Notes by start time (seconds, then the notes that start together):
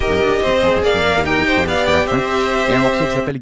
0.00 D#4 G4 A#4 D#5
0.20 D4
0.42 C4 C5
0.62 G#4
0.82 A#3 D5 F5
1.04 A#4
1.24 D#4 G4 A#4 G5
1.46 C5
1.66 B3 D5 F5
1.86 G5
2.05 C4 C5 E5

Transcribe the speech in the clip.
hein, pour ceux qui n'ont pas suivi les, les cours jusqu'à la fin. Et un morceau qui s'appelle